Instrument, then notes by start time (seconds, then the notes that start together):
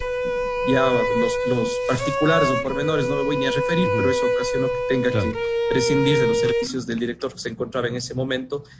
violin
0.00 B4
1.98 C#5
2.68 B4
5.33 A#4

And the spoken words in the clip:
ya los, los particulares o pormenores no me voy ni a referir, pero eso ocasionó que tenga que prescindir de los servicios del director que se encontraba en ese momento.